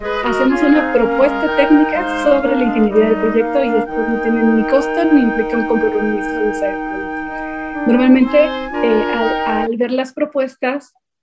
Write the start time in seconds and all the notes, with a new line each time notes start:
0.00 G#3 G#4 B4 D#5
0.23 F#4 A#4
0.47 C#4 F4 G#4 F5
0.72 C4 D#4
0.95 A#3 C#4 A#4
1.19 G#3
1.44 D#3 D#4 G5
1.93 G#3 C5 F5
2.41 A#3 D4 A#4
2.64 G#3
2.89 G3 D#4 D#5
3.37 A#3 F5
3.62 D4
3.85 D#3 D#4 G5
7.27 D#4
7.73 D4
8.19 C4 C5 G#5
8.70 D4 F4 A#4
9.19 D#4 G5